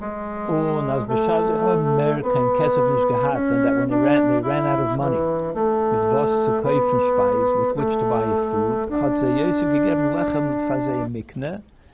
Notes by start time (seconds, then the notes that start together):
0.00 G#3
1.07 A3
2.22 B3
3.32 C#4
3.89 D4
4.42 E4
4.98 E3
5.54 A3
6.63 B3
7.76 A3
8.88 D4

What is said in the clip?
Und as B'shaz Mer kein Kesef nicht gehat, and that when they ran, they ran out of money mit was zu kaufen Speis, with which to buy food, hat Yosef gegeben Lechem fazei mikne,